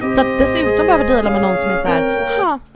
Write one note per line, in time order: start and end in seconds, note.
0.00 0.60 C4
0.00 0.62 G4
0.00 1.25 C5
0.00 1.22 D#5
0.60 1.21 G#3
0.60 1.84 G#4
1.21 1.83 C#4
1.21 2.44 C#5
1.21 1.85 F5
1.84 2.16 C4
1.84 2.44 A#4
1.84 2.44 G5
2.17 2.44 A#3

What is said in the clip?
Så att dessutom behöva dela med någon som är så här, ha,